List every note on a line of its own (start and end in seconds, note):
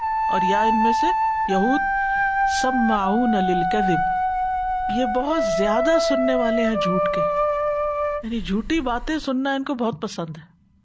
0.00 1.48 A5
1.48 2.98 G5
3.00 5.24 F#5
5.24 6.73 E5
6.73 8.23 D5